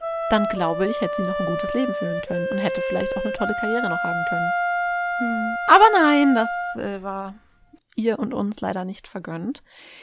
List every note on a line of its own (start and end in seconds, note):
0.00 0.55 E5
0.55 2.25 D5
2.26 3.37 C5
3.37 6.77 F5